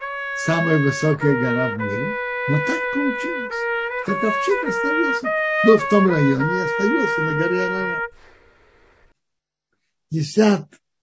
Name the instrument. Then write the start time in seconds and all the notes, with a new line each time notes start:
trumpet
0.00 C#5
1.20 A#4
1.79 B4
3.50 A#4
3.89 B4
4.06 C#5
4.49 B4
4.64 A#4
5.23 D#5
5.78 C#5
6.09 B4
6.39 A#4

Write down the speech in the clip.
самая высокая гора в мире, но так получилось, что ковчег остановился, был в том районе и остановился на горе Аранат. Десят,